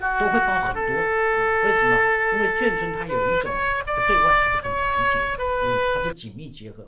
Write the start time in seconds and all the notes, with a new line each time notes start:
0.00 F#4
0.74 A4
3.08 B4
3.44 C#5
3.86 D5
4.62 C#5
5.38 B4